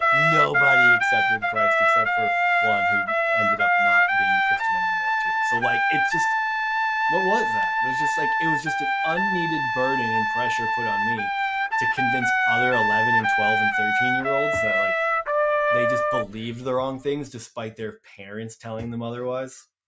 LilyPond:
\new Staff \with { instrumentName = "trumpet" } { \time 4/4 \tempo 4 = 118 e''4 f''4 g''8. f''16 e''4 | f''2 e''4 f''4 | g''4 a''2 g''4 | a''1~ |
a''4 g''4 a''2~ | a''2 g''4 a''8 g''8 | fis''4 a''4 g''4 fis''4 | e''2 d''2 | }